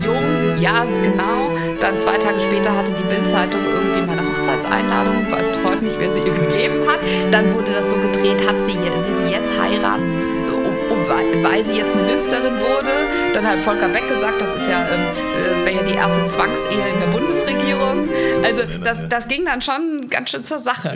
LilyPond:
<<
  \new Staff \with { instrumentName = "violin" } { \time 4/4 \tempo 4 = 103 e''4 b'2 cis''4~ | cis''4 d''4 e''4 fis''4 | e''2 d''2~ | d''4 b'2 d''4~ |
d''4 c''2. | d''4 dis''4 f''4 g''4~ | g''4 f''4 dis''4 d''4 | dis''4 d''2 c''4 | }
  \new Staff \with { instrumentName = "violin" } { \time 4/4 gis'4. a'8 b'4 a'4~ | a'2 g'4 fis'4 | b'4 a'8 e'8 fis'2 | a'4 g'2 fis'4 |
e'2. a'4 | g'4. c''8 ais'2 | dis''4. d''8 c''4 b'4 | c''4. b'16 gis'16 b'4 g'4 | }
  \new Staff \with { instrumentName = "viola" } { \time 4/4 b4 e'2.~ | e'4 a8 d'4 cis'8 d'4~ | d'4 cis'4 a2 | d'2.~ d'8 c'8 |
b4 c'4. d'8 e'4 | d'4 c'8 gis'8 g'8 f'8 dis'8 f'8 | g'4 c'8 d'8 dis'8 f'8 g'4~ | g'4 gis'8 f'8 d'8 g'16 f'16 e'4 | }
  \new Staff \with { instrumentName = "cello" } { \time 4/4 e4. fis8 gis8 e8 a4 | g4 fis4 a4 d4 | g4 a4 d2 | fis4 g2 b8 a8 |
gis4 a2. | b4 c'4 d'4 dis'8 d'8 | c'8 ais8 a8 b8 c'4 g8 f8 | dis8 c8 f8 d8 g4 c4 | }
>>